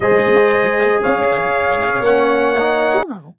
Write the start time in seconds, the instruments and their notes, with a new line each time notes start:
0.00 tuba G#3, trombone G#4, horn C5, trumpet D#5
1.02 tuba C#4, horn C#5, trumpet F5
2.00 tuba A#3, trombone C#4, trumpet F#5
2.58 trombone D#4